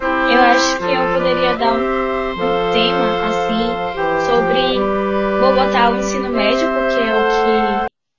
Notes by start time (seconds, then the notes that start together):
0.00 C4 E4 G4 C5
0.78 F3 F4 A4
1.17 B4 D5
1.55 C4 G4 C5 E5
2.35 F3 A4 F5
3.93 E3 G4 G5
4.34 F3
4.70 G3 B4 D5
6.31 C4 C5 E5
7.10 A3 A4 F#5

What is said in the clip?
eu acho que eu poderia dar um, um tema assim sobre vou botar o ensino médio porque é o que